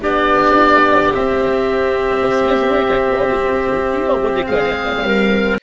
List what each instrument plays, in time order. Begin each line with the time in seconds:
0.00 double bass B3, cello D4, clarinet G4, oboe D5
1.14 cello C4, double bass C4, oboe E5
4.46 double bass G#3, clarinet G#4, oboe F5
5.03 double bass G3, clarinet A#4